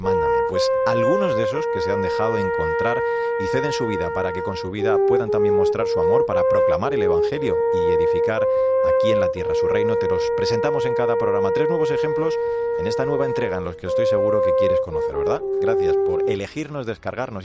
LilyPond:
\new Staff \with { instrumentName = "horn" } { \time 4/4 \tempo 4 = 117 ais'4 c''2 ais'4~ | ais'1~ | ais'4~ ais'16 g'4 gis'4 ais'8.~ | ais'16 c''4 gis'4 ais'4.~ ais'16~ |
ais'16 c''2 ais'4.~ ais'16~ | ais'1~ | ais'2. c''4~ | c''4 ais'8 gis'8 g'2 | }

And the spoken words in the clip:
mándame. Pues algunos de esos que se han dejado encontrar y ceden su vida para que con su vida puedan también mostrar su amor, para proclamar el Evangelio y edificar aquí en la tierra su reino, te los presentamos en cada programa. Tres nuevos ejemplos en esta nueva entrega en los que estoy seguro que quieres conocer, ¿verdad? Gracias por elegirnos, descargarnos